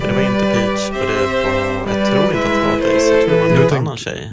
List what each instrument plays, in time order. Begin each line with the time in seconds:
0.00 cello G3, viola G4, violin B4 D5
0.91 cello C4, violin C5 E5
1.84 cello G3, violin B4 D5
2.11 viola F#4
2.32 cello G#3, viola E4, violin E5
2.79 cello A3, violin C5
3.03 violin A4
3.26 cello E3, violin B4
3.49 violin G#4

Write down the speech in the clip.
För det var inte Peach och det var, jag tror inte att det var Daisy, jag tror det var en helt tänk, annan tjej.